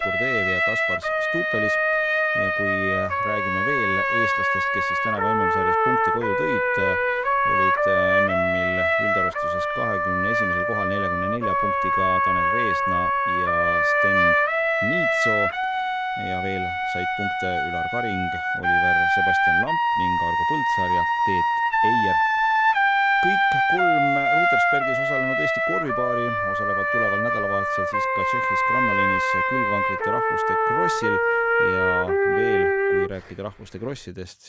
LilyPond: \new Staff \with { instrumentName = "trumpet" } { \time 4/4 \tempo 4 = 58 e''4 dis''2 cis''4~ | cis''4 a'4 b'4 cis''8 d''8 | e''4 d''2 cis''4~ | cis''4 d''4 e''4 fis''4~ |
fis''2 g''4 ais''4~ | ais''4 a''4 g''4 f''4 | e''4 d''2 c''4~ | c''4 a'4 ais'4 g'4 | }